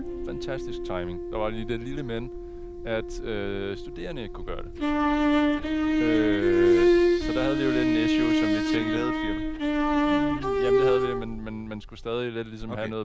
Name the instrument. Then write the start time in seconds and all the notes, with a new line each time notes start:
viola
0.00 F4
4.80 D4
5.63 D#4
6.41 F4
7.20 D#4
9.59 D4
10.41 G4